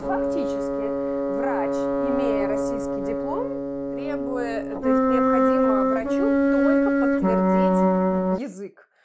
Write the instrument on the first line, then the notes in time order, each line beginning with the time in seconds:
bassoon
0.00 C#3
4.81 C4
6.04 C#4
7.21 F#3